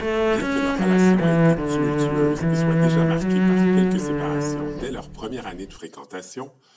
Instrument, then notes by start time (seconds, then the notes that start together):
cello
0.00 A3
0.40 C#4
0.78 F#3
1.20 E3
1.57 D3
2.41 E3
3.20 F#3
3.98 D3